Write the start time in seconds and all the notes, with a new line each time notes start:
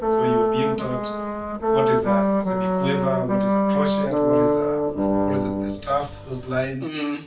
0.00 A3
0.77 G#3
1.61 A3
2.04 G3
2.44 F#3
3.27 G3
4.08 D3
4.94 G2